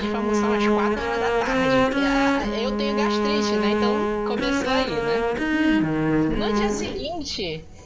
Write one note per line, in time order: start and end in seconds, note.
0.00 0.98 G#3
0.98 1.46 A#3
1.46 1.92 C4
1.92 2.40 C#4
2.42 4.37 G#3
4.40 4.64 C#4
4.65 4.87 C4
4.87 5.36 A#3
5.38 5.82 D#4
5.82 6.31 D#3
6.35 6.84 G#3